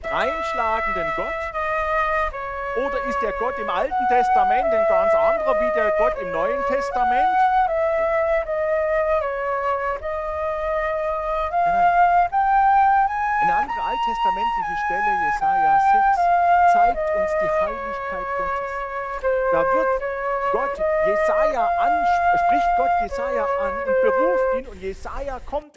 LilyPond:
\new Staff \with { instrumentName = "flute" } { \time 4/4 \tempo 4 = 78 e''2 dis''4 cis''4~ | cis''4 fis''4 e''4 dis''4 | cis''4 fis''4 e''4 dis''4 | cis''4 dis''2 f''4 |
g''4 gis''8. ais''4~ ais''16 gis''4 | g''4 f''4 dis''4 cis''4~ | cis''4 c''4 cis''4 dis''4 | f''2 cis''4 c''4 | }